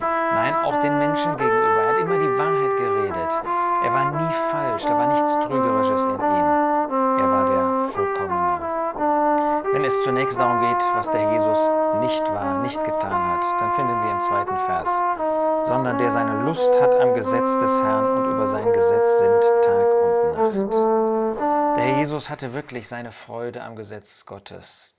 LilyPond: \new Staff \with { instrumentName = "trombone" } { \time 4/4 \tempo 4 = 87 e'4 d'4 a'4 g'4~ | g'8 e'8 f'4 e'4 d'4 | c'4 d'4 c'4. g'8 | f'8 e'8 d'4 g'4 f'4 |
dis'2 cis'8 dis'8 f'4~ | f'4 fis'8 f'8 dis'4 cis'4 | b4 c'2 ais4~ | ais4. a16 g16 a4 d'4 | }